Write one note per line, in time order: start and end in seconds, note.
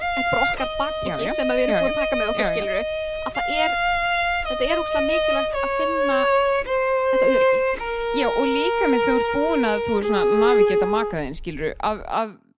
0.00 0.56 F5
0.58 3.34 D#5
3.34 4.44 F5
4.44 5.53 D#5
5.53 6.64 C#5
6.65 7.76 C5
7.78 10.01 A#4
10.02 11.13 G#4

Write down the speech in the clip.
þetta er bara okkar já. sem við erum búin að taka með okkur skilur að það er þetta er úkslega mikilvægt að finna þetta öryggi Já, og líka með þú ert búin að þú er svona navigeta makaðin, skilur af, af,